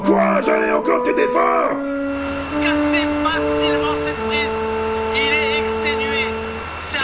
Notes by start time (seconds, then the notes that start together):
0.00 G3
0.40 A3
0.81 B3
1.63 C#4
2.50 D4
3.31 D3
4.15 A3